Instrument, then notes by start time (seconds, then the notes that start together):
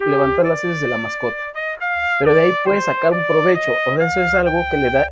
trumpet
0.00 G4
0.43 D5
1.54 D#5
1.80 F5
2.24 D5
2.66 C5
3.11 D5
3.54 D#5
3.99 F5
4.45 G5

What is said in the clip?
levantar las heces de la mascota. Pero de ahí puedes sacar un provecho. O sea, eso es algo que le da